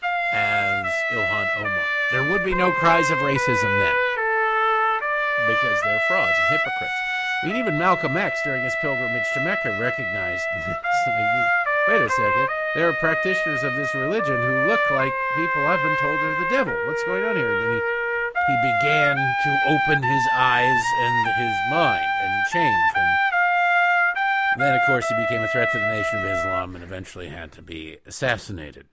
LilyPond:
\new Staff \with { instrumentName = "trumpet" } { \time 4/4 \tempo 4 = 72 f''4 e''4 d''4 c''4 | b'4 a'4 d''4 e''4 | fis''4 e''2.~ | e''4 f''4 d''8 c''8 dis''4~ |
dis''4 d''4 c''2 | ais'2 f''4 g''4 | a''4 ais''8 g''4. a''8 g''8 | f''4 g''8 f''8 e''2 | }